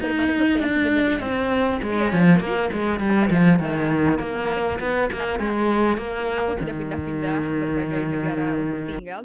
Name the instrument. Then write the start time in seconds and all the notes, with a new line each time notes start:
cello
0.00 D#4
0.59 D4
1.19 C4
1.82 G#3
2.12 F3
2.39 A#3
2.72 G#3
2.99 G3
3.30 F3
3.59 D#3
4.19 A#3
4.79 B3
5.12 A#3
5.39 G#3
5.97 A#3
6.60 D#3